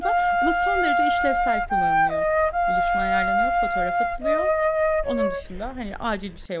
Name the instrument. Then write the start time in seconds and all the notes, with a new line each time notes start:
flute
0.00 F5
1.70 G5
2.09 D#5
2.52 F5
4.21 D#5
5.03 C#5